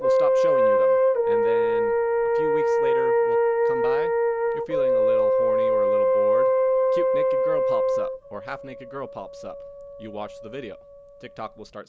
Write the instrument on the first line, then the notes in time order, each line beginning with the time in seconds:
horn
0.00 C5
1.15 A#4
4.69 C5
8.21 C#5